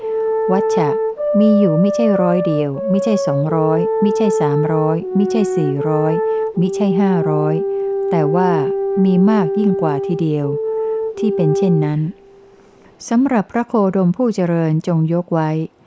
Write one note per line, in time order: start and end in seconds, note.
0.00 1.15 A4
1.17 2.71 D5
2.73 3.46 C#5
3.46 5.00 A4
5.00 5.76 F#4
5.76 6.52 A4
6.55 10.39 G4
10.40 11.15 A4
11.15 11.92 G4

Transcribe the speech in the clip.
วัชชะมีอยู่ไม่ใช่ร้อยเดียวไม่ใช่สองร้อยไม่ใช่สามร้อยไม่ใช่สี่ร้อยไมิใช่ห้าร้อยแต่ว่ามีมากยิ่งกว่าทีเดียวที่เป็นเช่นนั้นสำหรับพระโคดมผู้เจริญจงยกไว้